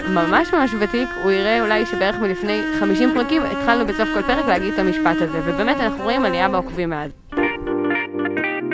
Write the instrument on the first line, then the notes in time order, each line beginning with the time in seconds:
cello
0.00 D#4
0.37 F4
2.45 D#4
3.18 C#4
3.89 D#4
4.20 C#4
4.58 D#4
5.28 C#4
5.97 C4